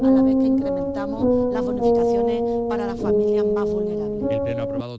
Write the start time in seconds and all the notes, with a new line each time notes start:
0.00 C4
0.59 C#4
1.21 B3
1.78 A#3
3.02 G#3
4.21 C#4